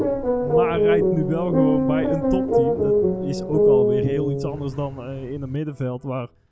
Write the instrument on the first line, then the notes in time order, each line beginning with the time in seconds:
tuba
0.00 C#4
0.23 B3
0.49 A#3
0.74 G#3
1.00 F#3
1.52 C4
2.03 C#4
2.22 C4
2.50 A#3
2.78 G#3
3.01 F#3
3.52 G#3
4.02 C#3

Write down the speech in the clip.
Maar rijdt nu wel gewoon bij een topteam. Dat is ook alweer heel iets anders dan eh, in een middenveld waar